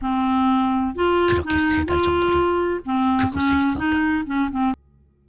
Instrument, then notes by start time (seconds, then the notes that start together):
clarinet
0.01 C4
0.95 F4
1.43 D#4
1.86 F4
2.85 C4
3.32 C#4
3.76 D#4
4.26 C#4
4.51 C4